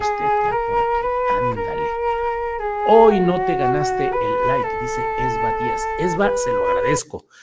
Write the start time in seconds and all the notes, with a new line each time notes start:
0.00 G#4
0.51 A#4
1.02 B4
1.55 A#4
2.59 G#4
3.10 F#4
4.12 B4
4.63 A4
6.21 B4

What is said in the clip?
usted, ya por aquí, ándale. Hoy no te ganaste el like, dice Esba Díaz. Esba, se lo agradezco,